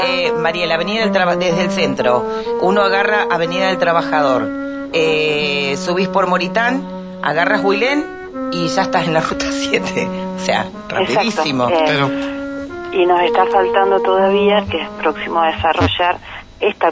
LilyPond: \new Staff \with { instrumentName = "bassoon" } { \time 4/4 \tempo 4 = 123 c'8 ais8 gis4 g8 f8 g4 | a4 ais2 c'4 | cis'2 cis4 fis4~ | fis2. cis'4 |
fis'4 c'2 cis'4 | fis2 gis2 | cis'2 f'4 ais4~ | ais4 g4 gis2 | }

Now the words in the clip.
eh, María, la Avenida del desde el centro, uno agarra Avenida del Trabajador, eh, subís por Moritán, agarras Huilén y ya estás en la ruta 7. O sea, rapidísimo. Eh, y nos está faltando todavía, que es próximo a desarrollar, esta